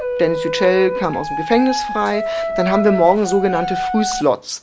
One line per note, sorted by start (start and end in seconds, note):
0.00 1.05 B4
1.05 2.11 G#5
2.11 3.16 E5
3.21 4.22 F#5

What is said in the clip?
Dennis Yücel kam aus dem Gefängnis frei, dann haben wir morgen sogenannte Frühslots.